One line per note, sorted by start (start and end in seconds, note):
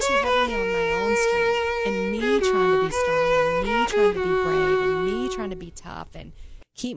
0.00 0.23 C#5
0.23 0.48 B4
0.48 2.19 A#4
2.20 2.41 G#4
2.41 2.90 F#4
2.91 3.64 B4
3.65 3.89 A#4
3.91 4.15 G#4
4.15 5.62 F#4